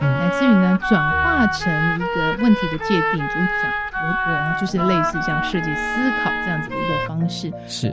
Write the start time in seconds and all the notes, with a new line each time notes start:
0.00 C#4
0.80 F#4
1.59 G#4
1.99 A#4
2.37 B4
2.78 A4
3.18 G#4
3.92 F#4
4.76 E4
5.12 F#4
5.53 G#4
6.69 C5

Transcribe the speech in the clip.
乃至于呢转化成一个问题的界定，就讲。我我就是类似这样设计思考这样子的一个方式，是。